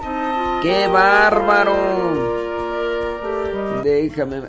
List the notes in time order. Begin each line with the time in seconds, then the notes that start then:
0.00 C4 D#4 D#5 A5
0.34 F4
0.66 A#3 G4 G5
0.97 D5
1.28 A3 F4 C5 F5
1.61 D#5
1.93 A#3 A#4 D5
3.20 A3 G4
3.51 G3 D#5